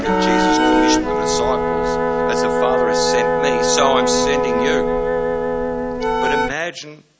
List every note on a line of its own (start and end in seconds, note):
0.00 1.02 D#4
0.00 1.00 A4
0.00 1.03 F#5
0.07 0.54 F#3
0.54 1.03 B2
1.01 6.52 E3
1.01 6.52 B3
1.01 5.98 G#4
1.01 6.00 E5
5.98 6.48 A4
5.98 6.50 F#5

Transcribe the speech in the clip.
that Jesus commissioned the disciples as the Father has sent me, so I'm sending you. But imagine